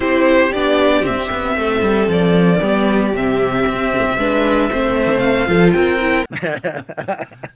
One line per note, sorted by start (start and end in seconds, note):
0.00 0.51 C4
0.00 0.51 E4
0.00 1.56 G4
0.00 0.52 C5
0.52 1.02 B3
0.52 1.05 D4
0.52 1.04 D5
1.02 1.28 C4
1.02 2.61 C4
1.02 2.10 E5
1.30 1.56 B3
1.56 1.81 A3
1.56 2.60 A4
1.81 2.07 G3
2.07 2.60 F3
2.07 3.16 D5
2.60 3.12 G3
2.60 3.13 B3
2.60 4.16 G4
3.12 3.64 C3
3.12 4.19 C4
3.12 5.18 E5
3.66 4.17 C4
4.17 4.69 G#3
4.17 4.71 D4
4.17 4.70 B4
4.70 5.48 A3
4.70 5.46 C4
4.70 5.48 C5
5.18 5.71 F5
5.46 5.74 F3
5.46 5.98 F4
5.46 5.74 A4
5.72 6.26 C4
5.72 6.26 A#4
5.72 6.24 G5
6.00 6.26 E4